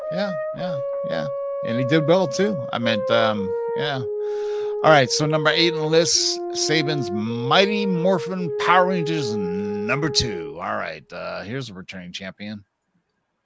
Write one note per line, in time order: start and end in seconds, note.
0.00 0.56 D#5
0.57 2.79 C#5
2.80 3.35 C5
3.35 3.91 A#4
3.91 5.03 G#4
5.04 6.14 A#4
6.14 7.25 F4
7.26 8.36 A#4
8.36 10.58 G#4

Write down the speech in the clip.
Yeah, yeah, yeah. And he did well too. I meant, um, yeah. All right. So number eight on the list, Saban's Mighty Morphin Power Rangers number two. All right. Uh, here's a returning champion.